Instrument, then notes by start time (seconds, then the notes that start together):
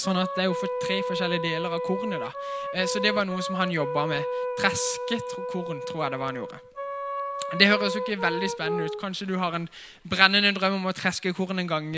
saxophone
0.00 C#5
0.45 B4
2.30 C#5
2.77 B4
3.27 C#5
3.73 B4
6.73 C#5
7.66 B4
8.15 A#4
8.59 G#4